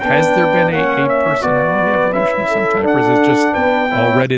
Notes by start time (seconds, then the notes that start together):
0.00 B3 D4 B4 G5
0.70 A#3 C#4 C#5 F#5
1.08 E5
1.40 B3 F#4 B4 D5
2.12 C#4 E4 E5
2.48 A4
2.82 D4 F#5
3.53 B3 B4 G5
3.90 E4 C#5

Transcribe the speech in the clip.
has there been a, a personality evolution of some type, or is it just already